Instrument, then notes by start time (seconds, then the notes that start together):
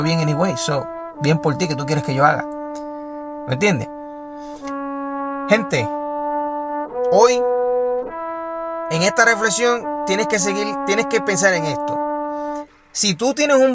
trombone
0.00 E4
1.14 D4
4.59 C#4
5.73 D4
6.91 B3
8.07 E4
9.81 D4
10.36 C#4
11.51 D4